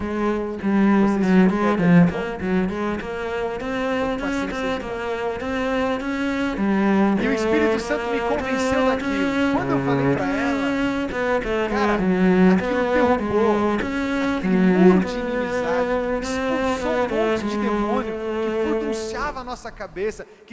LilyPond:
\new Staff \with { instrumentName = "cello" } { \time 4/4 \tempo 4 = 100 gis4 g4 fis8 gis8 f8 ais8 | fis8 gis8 ais4 c'4 cis'8 c'8 | ais4 c'4 cis'4 g4 | a4 ais4 c'4 cis'4 |
cis4 cis'4. b8 a8 gis8 | fis4 b4 gis4 cis'4 | fis4 b2 c'4 | b8 a8 gis4 a2 | }